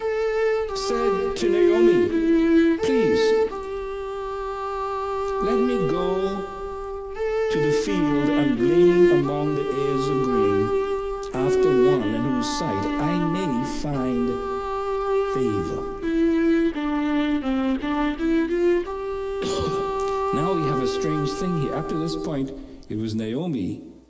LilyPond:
\new Staff \with { instrumentName = "viola" } { \time 4/4 \tempo 4 = 86 a'4 g'4 f'4 e'4 | a'4 g'2.~ | g'2~ g'16 a'4 d'8.~ | d'16 f'4 g'2~ g'8.~ |
g'16 fis'4 d'2~ d'8. | g'2. e'4 | d'4 c'8 d'8 e'8 f'8 g'4~ | g'1 | }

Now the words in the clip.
Said to Naomi, Please, let me go to the field and glean among the ears of grain after one in whose sight I may find favor. now we have a strange thing here. Up to this point, it was Naomi